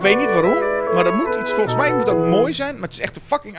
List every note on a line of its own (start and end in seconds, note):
0.00 0.22 B3
0.00 0.41 F#4
0.00 1.05 B4
0.00 0.43 D5
0.22 0.43 A3
0.42 0.85 G#3
0.42 1.65 E4
0.42 0.61 E5
0.61 0.81 D5
0.85 1.26 A3
0.85 1.25 C#5
1.05 1.46 A4
1.25 1.65 B3
1.25 1.66 B4
1.46 1.67 G#4
1.65 2.06 B2
1.65 1.86 D#4
1.65 2.08 F#4
1.65 2.07 A4
1.86 2.47 B3
2.08 2.51 E3
2.08 2.49 E4
2.08 2.49 G#4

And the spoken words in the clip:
weet niet waarom, maar dat moet iets... Volgens mij moet dat mooi zijn, maar het is echt een fucking